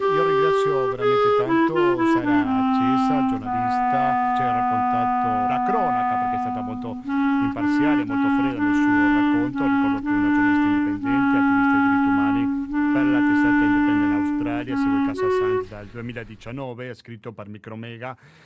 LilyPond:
\new Staff \with { instrumentName = "clarinet" } { \time 4/4 \tempo 4 = 123 g'2 gis'4 e'8 f'8 | e'8 d'8 c'2 b4~ | b1~ | b2~ b8 cis'4 d'8~ |
d'8 cis'4 d'2 cis'8~ | cis'8 d'2 cis'4.~ | cis'2 d'2~ | d'2 cis'4 fis'4 | }